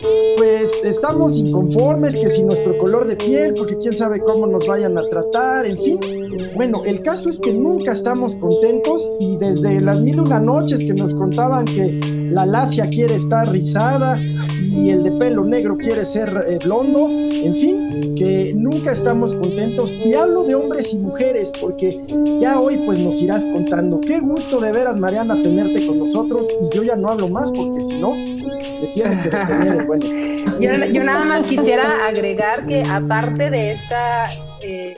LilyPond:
\new Staff \with { instrumentName = "tuba" } { \time 4/4 \tempo 4 = 57 a4 d4 a4 gis4 | a4. g8 fis4 g4 | a4 d2.~ | d2 d'4 cis'4 |
d'4 d4 g4 a4 | cis'4 d'2 cis'4 | d'4 a4 b4 cis'4 | d'4 g4 a4 d4 | }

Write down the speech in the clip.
pues estamos inconformes, que si nuestro color de piel, porque quién sabe cómo nos vayan a tratar, en fin. Bueno, el caso es que nunca estamos contentos y desde las mil una noches que nos contaban que la lacia quiere estar rizada y el de pelo negro quiere ser eh, blondo, en fin, que nunca estamos contentos. Y hablo de hombres y mujeres porque ya hoy pues nos irás contando. Qué gusto de veras, Mariana, tenerte con nosotros y yo ya no hablo más porque si no, bueno. yo, nada más quisiera agregar que aparte de esta eh,